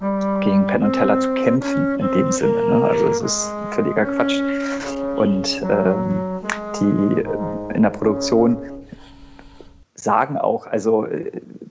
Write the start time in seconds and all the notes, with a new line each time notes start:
0.00 G3
0.80 C4
1.59 C#4
2.00 C4
2.41 A#3
3.22 G#3
4.00 C#4
4.81 C#3
5.61 F#3
6.42 G#3
7.22 G#2
8.00 C#3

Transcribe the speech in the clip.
gegen Penn und Teller zu kämpfen in dem Sinne. Ne? Also es ist völliger Quatsch. Und ähm, die in der Produktion sagen auch, also